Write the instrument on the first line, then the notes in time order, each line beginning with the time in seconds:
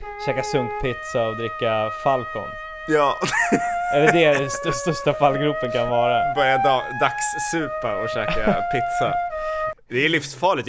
flute
0.02 G#4
0.83 D#5
3.38 F5
4.22 C#5
5.09 D#5
5.91 F5
6.35 G5
6.76 G#5
7.58 D#5
8.45 F5
9.30 D#5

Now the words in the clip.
käka sunkpizza och dricka Falcon. Ja, Är det det st- största fallgropen kan vara? börja da- dagssupa och käka pizza. Det är livsfarligt.